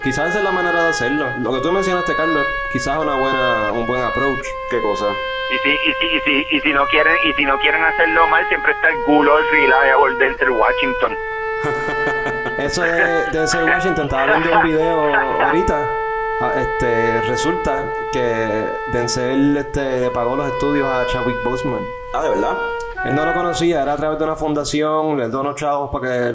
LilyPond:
\new Staff \with { instrumentName = "oboe" } { \time 4/4 \tempo 4 = 81 gis'2 cis''2 | c''4 cis''4 c''2~ | c''4 cis''4 gis'2 | ais'2 b'4 a'4~ |
a'4. g'8 fis'4 b'4 | a'1~ | a'2. b'4~ | b'2 ais'4 fis'4 | }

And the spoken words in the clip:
Quizás esa es la manera de hacerlo. Lo que tú mencionaste, Carlos, quizás una buena, un buen approach. ¿Qué cosa? Y si, y si, y si, y si no quieren, y si no quieren hacerlo mal, siempre está el Old Reliable Denzel Washington. Eso de, de ser Washington, estaba viendo un video ahorita. Ah, Este, resulta que Denzel este, le pagó los estudios a Chadwick Boseman. Ah, ¿de verdad? Él no lo conocía, era a través de una fundación, le unos chavos para que,